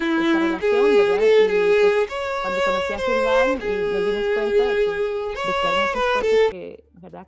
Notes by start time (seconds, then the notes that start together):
0.00 E4
0.60 G#4
1.19 A4
1.47 G#4
2.08 C#5
2.97 C5
3.60 G#4
5.35 C#5
5.94 B4
6.21 A4